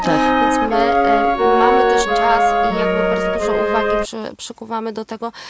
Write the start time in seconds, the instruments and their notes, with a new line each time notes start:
0.00 bassoon C4, clarinet D#4, oboe D#5, flute G#5
0.67 bassoon C#4, clarinet G#4, oboe C#5, flute F5
1.34 bassoon A#3, clarinet F#4, flute F#5
2.04 bassoon G#3, clarinet G#4, flute F5
2.68 bassoon F#3, clarinet A#4, flute D#5
3.37 bassoon G#3, clarinet G#4, oboe C5